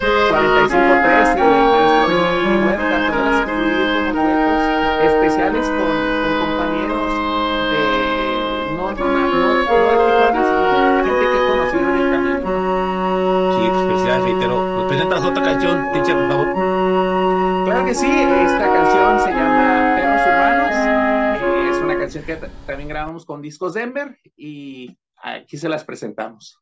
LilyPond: <<
  \new Staff \with { instrumentName = "flute" } { \time 4/4 \tempo 4 = 87 dis''4 f''4 g''4 gis''4~ | gis''2 g''2 | gis''1~ | gis''2 f''4 fis''4 |
gis''2 ais''2~ | ais''2 gis''2 | ais''2 gis''4 fis''4 | gis''8 fis''8 f''4 dis''4 cis''4 | }
  \new Staff \with { instrumentName = "oboe" } { \time 4/4 c''8 ais'8 gis'4 cis''2 | c''8 ais'8 c''4 ais'2 | b'2 c''2~ | c''4 cis''4. c''8 ais'4 |
dis''4 cis''2.~ | cis''1~ | cis''2~ cis''8 b'8 ais'4 | gis'1 | }
  \new Staff \with { instrumentName = "clarinet" } { \time 4/4 gis'8 fis'8 f'8 dis'8 cis'8 dis'8 f'4 | dis'8 cis'8 dis'2.~ | dis'1~ | dis'4 f'4 gis'4 fis'4~ |
fis'4 f'4 fis'2~ | fis'2. f'4 | fis'2 f'4 fis'4 | dis'4 cis'4 c'4 f'4 | }
  \new Staff \with { instrumentName = "bassoon" } { \time 4/4 gis4 cis'8 c'8 ais4 f8 g8 | gis2 dis'4 dis4 | gis1~ | gis4 cis'8 c'8 ais4 dis'8 cis'8 |
b4 cis'4 fis2~ | fis2 cis'4 cis4 | fis2 cis'4 dis'4 | c'4 cis'4 gis4 cis4 | }
>>